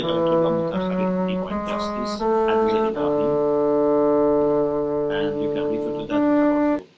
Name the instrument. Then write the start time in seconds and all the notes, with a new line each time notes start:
bassoon
0.00 E3
0.72 F#3
1.49 G#3
2.18 A3
2.93 D3
6.09 D4